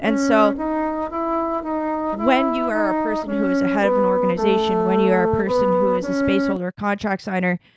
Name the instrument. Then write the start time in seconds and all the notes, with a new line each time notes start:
bassoon
0.00 C#4
0.57 D#4
1.10 E4
1.63 D#4
2.17 E4
2.72 D#4
3.26 C#4
3.80 B3
4.36 A3
5.45 B3
6.00 C#4